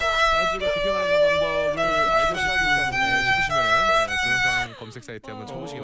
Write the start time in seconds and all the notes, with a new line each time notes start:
0.00 E5
0.60 D5
1.76 E5
2.34 F#5
2.91 G5
3.49 E5
4.07 F#5